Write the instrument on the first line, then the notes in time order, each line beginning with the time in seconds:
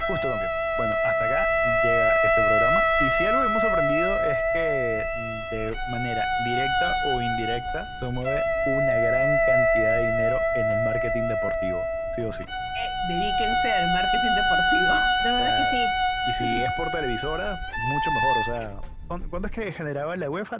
violin
0.00 E5
5.73 F#5
8.24 E5
12.46 F#5
17.72 A5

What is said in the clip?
Justo campeón. Bueno, hasta acá llega este programa. Y si algo hemos aprendido es que mm, de manera directa o indirecta se mueve una gran cantidad de dinero en el marketing deportivo. Sí o sí. Eh, dedíquense al marketing deportivo. De verdad Ah. que sí. Y si es por televisora, mucho mejor. O sea, ¿cuán- ¿cuánto es que generaba la UEFA?